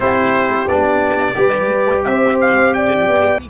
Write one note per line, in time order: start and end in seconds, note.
0.00 0.67 C4
0.00 0.67 E4
0.00 1.36 G4
0.00 0.67 C5
0.67 1.35 B3
0.67 1.34 D4
0.67 2.04 D5
1.34 2.05 G3
1.34 3.38 G4
1.34 2.06 B4
2.04 3.07 C4
2.04 2.75 C5
2.04 2.38 E5
2.40 2.73 F5
2.73 3.38 D5
2.73 3.38 G5
3.07 3.38 B3